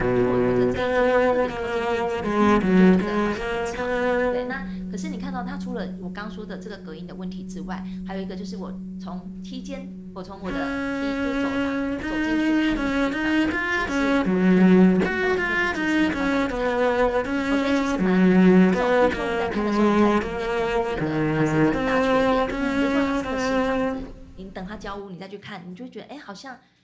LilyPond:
\new Staff \with { instrumentName = "cello" } { \time 4/4 \tempo 4 = 80 b,4 b4 ais4 gis8 fis8 | gis8 ais8 b4 fis2~ | fis1~ | fis2 cis'2 |
dis'4 cis'8 dis'8 f'8 cis'8 fis4 | fis'8 f'8 dis'8 cis'8 b4 cis'4 | fis4 b8 ais8 gis4 ais4 | dis4 c'4 cis'4 c'4 | }